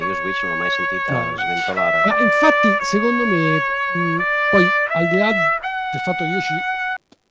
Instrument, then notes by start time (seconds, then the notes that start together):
trumpet
0.00 C#5
1.37 F#5
1.75 E5
2.09 D5
2.79 C#5
4.18 D5
4.89 E5
5.63 F#5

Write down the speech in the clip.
io Switch non l'ho mai sentita no. sventolare. Ma infatti, secondo me, mh, poi al di là del fatto che io ci